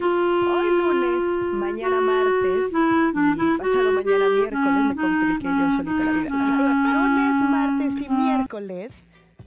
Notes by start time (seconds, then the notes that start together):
0.00 F4
1.81 F#4
2.70 E4
3.12 D4
3.36 E4
3.59 F#4
4.02 G4
4.49 C#4
4.94 D#4
5.40 C#4
5.82 D#4
6.25 C#4
8.04 C4